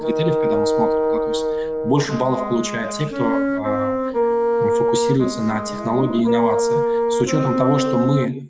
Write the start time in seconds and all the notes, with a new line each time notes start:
0.00 D#3
2.07 G#3
3.10 C#4
3.62 C4
4.13 A#3
5.18 G#3
6.24 A#3
7.25 C4